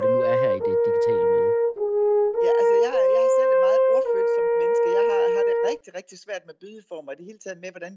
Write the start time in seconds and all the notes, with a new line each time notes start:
0.00 C5
0.60 A#4
1.76 G#4
2.34 A#4
2.90 C5
4.05 A#4